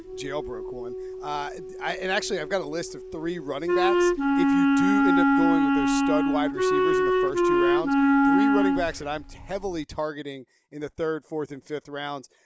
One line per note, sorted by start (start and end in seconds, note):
0.00 3.65 F#4
3.65 4.15 F4
4.16 6.55 C#4
6.55 7.30 F#4
7.32 7.82 F4
7.82 8.83 C#4